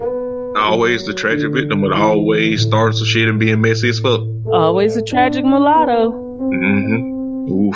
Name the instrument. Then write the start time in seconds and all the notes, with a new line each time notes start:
tuba
0.00 B3
0.66 F#3
1.29 D3
1.93 E3
2.56 A2
4.45 A3
5.11 D4
5.74 B3
6.38 C4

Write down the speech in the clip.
Always the tragic victim, but always starting some shit and being messy as fuck. Always a tragic mulatto. Mm-hmm. Oof.